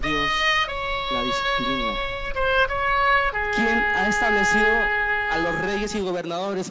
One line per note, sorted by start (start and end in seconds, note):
0.02 0.67 D#5
0.67 2.34 C#5
2.35 2.68 C5
2.68 3.32 C#5
3.32 5.99 G#4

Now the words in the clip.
Dios la disciplina. ¿Quién ha establecido a los reyes y gobernadores?